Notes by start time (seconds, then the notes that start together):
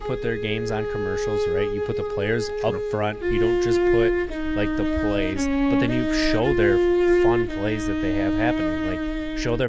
0.00 G#4
3.21 F4
4.29 D#4
5.36 C#4
5.88 D#4
6.43 F4
7.48 D#4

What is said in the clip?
put their games on commercials, right? You put the players True. up front. You don't just put like the plays, but then you show their fun plays that they have happening. Like show their